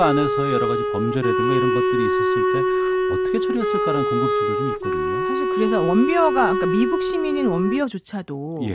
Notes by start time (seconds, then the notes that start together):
0.00 G#4
1.19 F#4
3.57 G#4
4.80 F#4